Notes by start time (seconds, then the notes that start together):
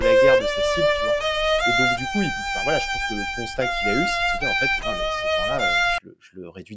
0.01 C5
0.40 D5
1.20 D#5
1.60 F5
1.97 G5
3.60 F5
4.40 G5
4.82 D#5
5.58 F5